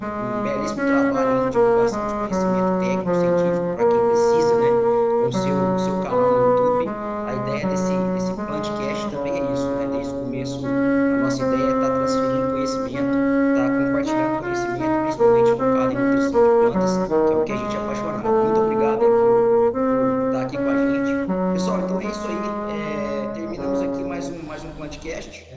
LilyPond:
\new Staff \with { instrumentName = "bassoon" } { \time 4/4 \tempo 4 = 79 gis4 cis'8 c'8 ais8 gis8 fis4 | f4 ais2 fis4 | b4 gis4 fis4 gis4 | cis2 cis'4 c'4~ |
c'4 cis'4. dis'8 f'8 dis'8 | ais8 c'8 cis'8 ais8 fis8 dis8 gis4 | a4 ais4 c'4 cis'4 | fis4 gis2 cis4 | }